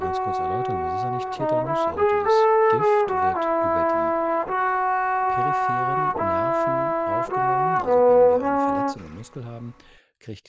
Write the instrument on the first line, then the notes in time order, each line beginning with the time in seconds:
trombone
0.00 F#4
1.39 D#4
1.65 E4
1.97 G#4
2.25 A4
2.79 G#4
3.08 F#4
3.35 E4
4.47 F#4
6.17 E4
7.30 F#4
7.84 B3
8.40 C#4